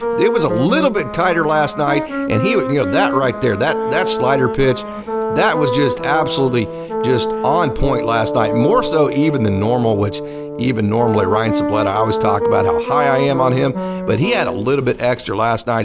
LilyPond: \new Staff \with { instrumentName = "bassoon" } { \time 4/4 \tempo 4 = 131 ais4 f8 fis8 gis2 | dis'8 cis'8 c'4 cis'4 gis4 | a2 gis4 a4 | b4 e2 a4~ |
a4 d2.~ | d1 | a4 d'4 a4 ais4 | b4 e4 fis4 b,4 | }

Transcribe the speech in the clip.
it was a little bit tighter last night, and he, you know, that right there, that that slider pitch, that was just absolutely just on point last night, more so even than normal, which even normally Ryan Sublette, I always talk about how high I am on him, but he had a little bit extra last night.